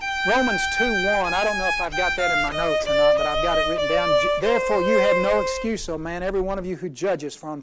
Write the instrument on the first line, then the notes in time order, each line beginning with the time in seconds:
violin
0.00 G5
1.23 G#5
1.91 G5
2.18 F5
2.51 D#5
2.85 D5
3.17 D#5
3.78 D5
4.42 C5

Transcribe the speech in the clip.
Romans 2 1, I don't know if I've got that in my notes or not, but I've got it written down. Therefore, you have no excuse, O man, every one of you who judges, for on